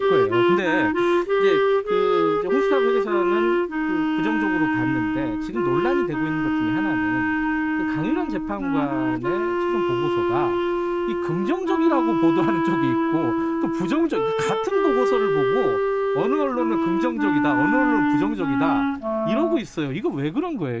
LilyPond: \new Staff \with { instrumentName = "clarinet" } { \time 4/4 \tempo 4 = 98 g'8 f'8 dis'8 f'8 g'4 gis'4 | g'4 f'4 dis'2~ | dis'4 f'4 dis'2~ | dis'2 cis'8 dis'8 f'4~ |
f'2. e'4~ | e'2. a'4 | g'2. e'4 | d'2 cis'4 a4 | }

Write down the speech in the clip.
거예요. 근데 이제 그 이제 홍수탁 회계사는 그 부정적으로 봤는데 지금 논란이 되고 있는 것 중에 하나는 그 강유란 재판관의 최종 보고서가 이 긍정적이라고 보도하는 쪽이 있고 또 부정적 그 같은 보고서를 보고 어느 언론은 긍정적이다 어느 언론은 부정적이다 이러고 있어요. 이거 왜 그런 거예요